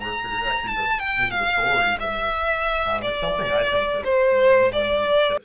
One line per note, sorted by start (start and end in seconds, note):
0.00 0.67 A#5
0.67 0.99 A5
0.99 1.30 G5
1.30 1.97 F5
1.99 3.01 E5
3.01 4.02 D5
4.04 4.71 C5
4.72 5.37 D5